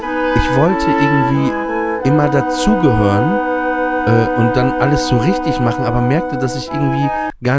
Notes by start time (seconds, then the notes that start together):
0.00 B3 D#4 B4 G#5
0.65 C#4 E4 A5
0.71 A4
1.33 G#3 B4 G#5
1.66 A3
1.99 B3 D#4 F#5
6.65 E4 G#5
7.00 D#4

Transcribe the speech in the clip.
ich wollte irgendwie immer dazugehören äh, und dann alles so richtig machen, aber merkte, dass ich irgendwie gar